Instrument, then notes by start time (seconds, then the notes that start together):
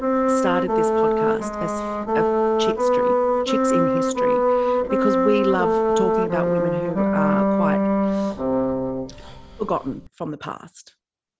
bassoon
0.00 C4
0.67 A3
1.40 G#3
2.05 A3
2.76 B3
3.45 C4
4.14 B3
4.88 C4
5.58 A3
6.28 F3
6.94 G3
8.36 C3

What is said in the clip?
started this podcast as a chickstry, chicks in history, because we love talking about women who are quite forgotten from the past.